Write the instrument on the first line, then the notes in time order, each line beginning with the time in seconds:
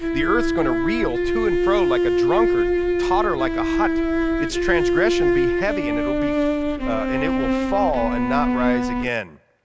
viola
0.00 E4
1.13 F4
3.38 E4
4.52 F4
5.66 D4
6.79 C4
7.95 B3